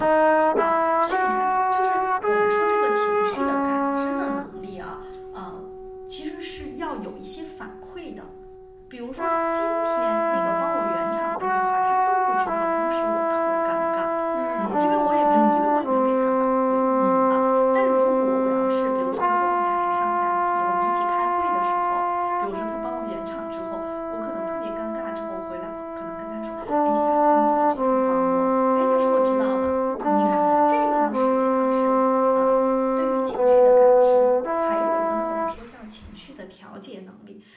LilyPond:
\new Staff \with { instrumentName = "trombone" } { \time 4/4 \tempo 4 = 54 dis'8 e'8 fis'4 gis'4 cis'4 | fis'1~ | fis'16 e'2 fis'4 e'8.~ | e'4~ e'16 d'4 c'4.~ c'16~ |
c'4~ c'16 f'2~ f'8.~ | f'16 e'2.~ e'8. | d'4 c'2 d'4 | c'2 b4 e'4 | }